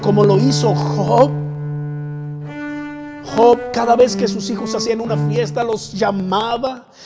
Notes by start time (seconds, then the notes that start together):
0.00 D3
2.47 D4
3.27 C#4
3.52 B3
3.79 A3
4.06 G3
4.57 A3
5.07 D3